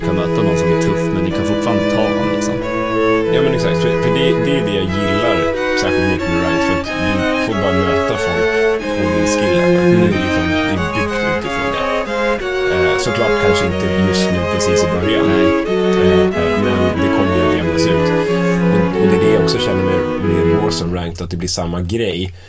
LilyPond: <<
  \new Staff \with { instrumentName = "violin" } { \time 4/4 \tempo 4 = 92 b'2 d''2 | cis''4 b'2~ b'8 e''8~ | e''8 fis''8 gis''8 a''4 gis''8 fis''16 gis''16 e''8~ | e''8 fis''4 gis''2 g''8~ |
g''8 fis''16 gis''16 fis''8 f''8 dis''8 f''8 fis''4 | f''4 dis''2 cis''4 | dis''4 e''8 dis''8 cis''4 b'4 | cis''8 b'8 a'4 b'4 gis'4 | }
  \new Staff \with { instrumentName = "violin" } { \time 4/4 gis'2 b'2~ | b'8 a'4 gis'2 b'8~ | b'4. cis''4 dis''4 cis''8~ | cis''4. c''2 dis''8~ |
dis''8 cis''8 c''8 cis''4 c''8 cis''4~ | cis''2 c''4 gis'4 | a'4 gis'8 fis'8 e'8 fis'8 gis'4~ | gis'4 fis'2 e'4 | }
  \new Staff \with { instrumentName = "viola" } { \time 4/4 e'1~ | e'2.~ e'8 gis'8~ | gis'8 fis'4 e'4 dis'4 gis'8~ | gis'8 a'4 dis'4 f'4 dis'8~ |
dis'8 gis'2~ gis'8 fis'4 | gis'4 ais'4 gis'4 e'4 | fis'4 b4 cis'8 dis'8 e'8 d'8 | cis'2 b2 | }
  \new Staff \with { instrumentName = "cello" } { \time 4/4 e2 gis,2 | a,4 e2~ e8 e'8~ | e'8 dis'4 cis'4 c'4 cis'8~ | cis'8 a4 gis4 f4 c'8 |
ais8 gis4 cis'8 c'8 gis8 ais4 | gis4 fis4 gis4 cis'4 | fis4 gis4 a4 e4 | f4 fis8 e8 dis4 e4 | }
>>